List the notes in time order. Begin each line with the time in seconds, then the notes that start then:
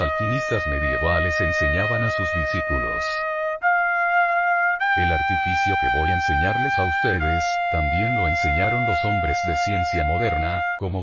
0.00 D#5
3.61 F5
4.79 G5
7.19 F5